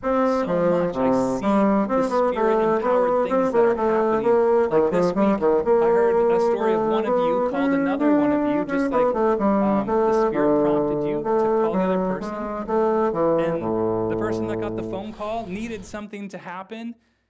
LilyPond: \new Staff \with { instrumentName = "bassoon" } { \time 4/4 \tempo 4 = 128 c'4 f4 c4 g4 | c'8 b8 a4 b4 c'8 ais8 | a4 ais4 dis8 f8 g8 dis8 | ais2 a4 b4 |
cis'4 d'4. cis'8 b8 a8 | g4 a4 d2 | a4 fis4 gis4 a4 | e4 a,2. | }